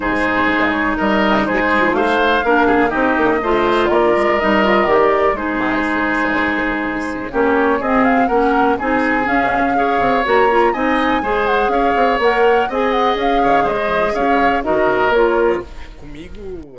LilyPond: <<
  \new Staff \with { instrumentName = "flute" } { \time 4/4 \tempo 4 = 123 c''4. cis''8 dis''4 c''4 | f''2 dis''2 | d''4 dis''4 d''4 c''4~ | c''2. cis''4 |
dis''8 f''8 fis''4 gis''4 f''4~ | f''4 ais''4 gis''4. fis''8 | f''4 fis''4 gis''8 fis''8 f''4 | dis''4 f''4 dis''4 cis''4 | }
  \new Staff \with { instrumentName = "oboe" } { \time 4/4 gis'2 ais'4 gis'4 | c''4 ais'8 gis'8 g'4 c''4 | ais'2. gis'4~ | gis'2. g'4 |
gis'4 ais'4 gis'2 | cis''2 dis''4 c''4 | cis''2 dis''4. cis''8 | c''4 cis''4 ais'2 | }
  \new Staff \with { instrumentName = "clarinet" } { \time 4/4 dis'1~ | dis'4 d'4 dis'4 f'4~ | f'4 dis'8 f'8 g'4 dis'4~ | dis'2. cis'4 |
c'4 cis'4 dis'4 cis'4 | gis'4 fis'8 f'8 dis'4 gis'4~ | gis'4 ais'4 gis'2~ | gis'2 fis'4 f'4 | }
  \new Staff \with { instrumentName = "bassoon" } { \time 4/4 gis,4 gis4 g4 gis4 | a4 ais4 c'8 ais8 a4 | ais8 gis8 g4 dis4 gis4~ | gis2. ais4 |
c'4 ais4 c'4 cis'4~ | cis'8 c'8 ais4 c'4 gis4 | cis'8 c'8 ais4 c'4 cis'4 | gis4 cis'4 dis'4 ais4 | }
>>